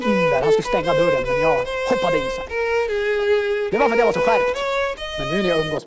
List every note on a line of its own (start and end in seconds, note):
0.01 0.41 B4
0.41 0.62 A4
0.64 0.83 B4
0.83 1.24 C5
1.24 1.64 B4
1.64 2.47 C5
2.49 2.88 A#4
2.88 3.71 G#4
3.71 4.12 A#4
4.12 4.54 B4
4.54 4.95 C#5
4.97 5.78 D#5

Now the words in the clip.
in där. Han skulle stänga dörren, men jag hoppade in så här. Det var för att jag var så skärpt. Men nu när jag umgås